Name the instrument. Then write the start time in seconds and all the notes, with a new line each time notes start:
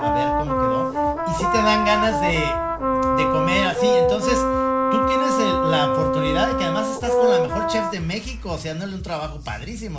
trombone
0.00 D4
0.46 C4
0.92 D4
1.16 E4
1.41 F4
2.09 D4
2.34 E4
2.79 C4
3.73 B3
4.18 C4
7.05 B3
7.47 E4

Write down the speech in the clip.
a ver cómo quedó. Y sí te dan ganas de, de comer así. Entonces, tú tienes el- la oportunidad de que además estás con la mejor chef de México, o sea, dándole un trabajo padrísimo.